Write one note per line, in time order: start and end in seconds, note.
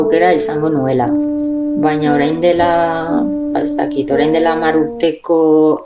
0.00 1.02 A3
1.02 2.03 D4
2.03 2.54 B3
2.57 3.06 C#4
3.06 4.07 D4
4.09 5.07 A#3